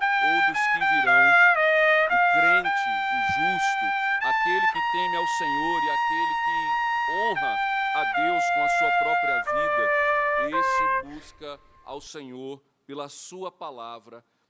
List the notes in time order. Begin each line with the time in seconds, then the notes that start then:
0.00 G5
0.53 G#5
0.80 G5
1.06 F5
1.55 D#5
2.09 F5
2.64 G5
4.20 A5
4.74 A#5
7.35 G5
8.13 F5
9.45 D5
10.52 C5